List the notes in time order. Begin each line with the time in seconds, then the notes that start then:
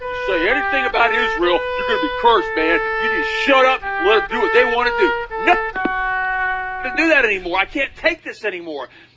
0.00 B4
0.48 G4
0.93 A4
1.42 B4
2.35 A4
3.81 G4
4.29 A4
4.78 A#4
5.30 A4
5.73 F#4